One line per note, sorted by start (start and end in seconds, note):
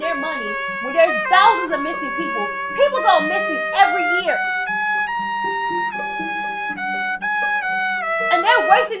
0.01 1.06 C#5
1.06 1.25 D#5
1.25 1.67 C5
1.70 2.94 C#5
2.94 3.78 D#5
3.82 4.24 F5
4.26 4.66 F#5
4.66 5.07 G#5
5.07 5.91 A#5
5.91 6.76 G#5
6.76 7.18 F#5
7.20 7.62 G#5
7.62 8.02 F#5
8.02 8.44 E5
8.45 8.88 D#5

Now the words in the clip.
their money when there's thousands of missing people. People go missing every year. And they're wasting